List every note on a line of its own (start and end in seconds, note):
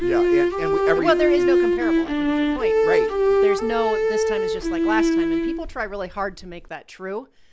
0.00 0.51 F4
0.51 1.02 G4
1.03 1.79 F4
1.79 2.05 E4
2.07 2.59 D4
2.59 3.09 A4
3.09 3.58 G4
3.58 4.61 A4
4.62 5.65 E4